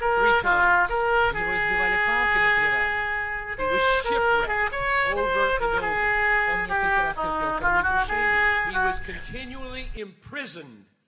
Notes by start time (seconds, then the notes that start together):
0.00 A#4
0.43 F4
0.89 A#4
1.33 G#4
3.58 C5
4.04 A#4
4.47 G#4
4.72 C#5
5.16 C5
5.60 A#4
5.81 G#4
6.68 G4
7.16 D#4
7.61 F4
7.82 F#4
8.08 G#4
8.73 F#4